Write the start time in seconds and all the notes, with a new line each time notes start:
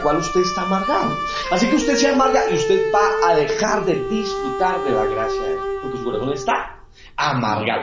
0.00 D5
1.43 C5
1.80 A#4
2.20 A4
3.67 G4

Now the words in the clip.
cual usted está amargado. Así que usted se amarga y usted va a dejar de disfrutar de la gracia de Dios, porque su corazón está amargado.